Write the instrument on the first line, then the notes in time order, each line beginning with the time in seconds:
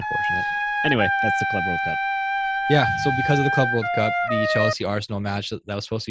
trumpet
0.00 G#5
0.97 G5
3.82 F5
4.28 D#5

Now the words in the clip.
unfortunate. Anyway, that's the Club World Cup. Yeah. So because of the Club World Cup, the Chelsea Arsenal match that was supposed to